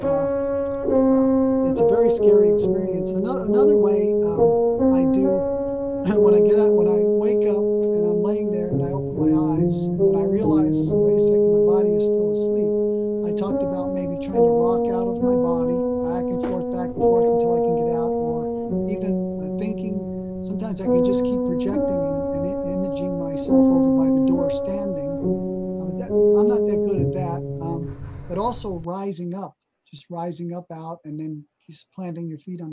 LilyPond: \new Staff \with { instrumentName = "tuba" } { \time 4/4 \tempo 4 = 69 cis'4 c'4 ais8 gis8 fis4 | gis4 ais8 c'8 cis'4 gis4~ | gis2 cis8 dis8 f8 g8 | dis8 gis2. cis'8~ |
cis'8 ais4 b2 ais8~ | ais4. fis2~ fis8 | b4 cis'2 c'4 | cis'4 fis4 gis4 cis4 | }